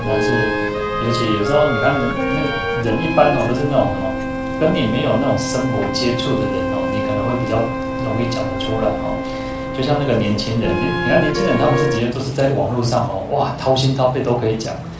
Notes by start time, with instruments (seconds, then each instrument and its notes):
0.00 tuba G#3, viola C5, oboe G#5
0.06 clarinet D#4
0.73 clarinet G#4, oboe D#5
1.43 tuba C#4, viola C#5, oboe F5
2.14 tuba C4, clarinet A#4, oboe G5
2.49 tuba A#3
2.82 tuba C4, clarinet E4, oboe G#5
2.89 viola C5
3.21 clarinet F4
3.54 clarinet E4, oboe G5
10.61 tuba F3, clarinet F4, oboe G#5
11.33 tuba A#3, viola A#4, oboe C#5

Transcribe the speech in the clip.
但是尤其有时候你看人，那人一般哦都是那种什么，跟你没有那种生活接触的人哦，你可能会比较容易讲得出来哦。就像那个年轻人，你你看年轻人他们是直接都是在网络上哦，哇掏心掏肺都可以讲